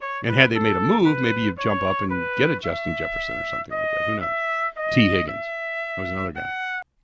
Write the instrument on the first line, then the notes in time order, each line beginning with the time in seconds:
trumpet
0.00 C#5
0.28 B4
0.54 A4
1.03 B4
1.56 C#5
2.09 B4
2.63 E5
3.70 D#5
4.20 E5
4.76 D#5
5.27 E5
6.34 F#5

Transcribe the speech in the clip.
And had they made a move, maybe you jump up and get a Justin Jefferson or something like that. Who knows? Tee Higgins. That was another guy